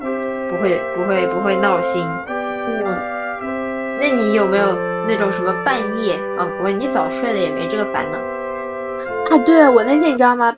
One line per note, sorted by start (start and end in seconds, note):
0.00 0.58 C4
0.00 1.12 G4
0.00 2.26 C5
0.00 1.13 E5
0.59 1.14 A#3
1.12 2.27 A3
1.12 2.25 C4
1.12 2.26 F5
2.26 3.40 B3
2.26 4.54 G4
2.26 3.39 D5
2.26 2.83 G5
2.84 3.40 F5
3.40 4.54 C4
3.40 5.66 C5
3.40 4.53 E5
4.53 5.66 F3
4.53 5.69 A4
4.53 6.79 D5
5.66 6.78 G3
5.66 9.08 G4
5.66 6.79 B4
6.78 7.91 C4
6.78 10.17 C5
6.78 9.05 E5
7.94 9.07 B3
9.05 10.17 A3
9.05 9.63 F4
9.05 10.17 F5
9.63 10.17 E4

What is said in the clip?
不会不会不会闹心。嗯，那你有没有那种什么半夜啊？不过你早睡了也没这个烦恼。啊，对我那天你知道吗？